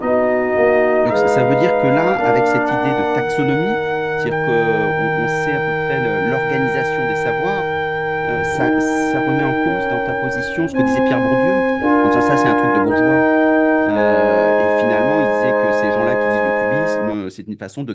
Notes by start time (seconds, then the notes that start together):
0.00 B3 D#4 F#4 D#5
0.56 A#3
1.09 G#3 B4 F5
2.18 A#3 D4 A#4
2.67 F#5
3.22 D#3 D#4
4.30 G5
8.57 D#4
9.65 C#4
10.72 C4 C5 G#5
11.81 D4 F4 A#4
12.87 D#4 G5
13.93 G#3 C5 G#5